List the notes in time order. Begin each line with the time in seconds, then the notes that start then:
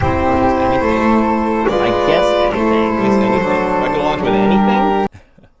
0.00 C4 E4 G4 C5
0.80 A3 A4
1.67 G#3 F4 B4 D5
2.51 A3 E4 A4 C5
2.95 G3
3.39 F#3 D4
4.23 G3 G4 A#4